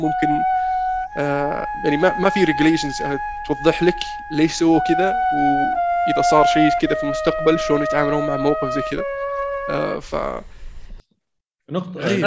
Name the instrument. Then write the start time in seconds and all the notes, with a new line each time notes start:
flute
0.00 F#5
1.05 G#5
4.70 F#5
5.75 F5
6.83 D#5
8.95 C#5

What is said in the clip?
ممكن آه يعني ما ما في regulations توضح لك ليش سووا كذا واذا صار شيء كذا في المستقبل شلون يتعاملون مع موقف زي كذا. آه ف نقطة غريب.